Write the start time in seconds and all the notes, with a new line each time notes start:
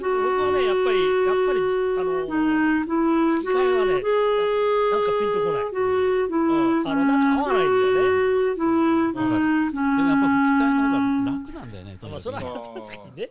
0.00 F#4
2.27 D#4
2.86 E4
3.42 F#4
4.01 G#4
5.71 F#4
6.28 E4
6.85 C#4
7.45 F#4
8.56 E4
9.13 D#4
9.72 C#4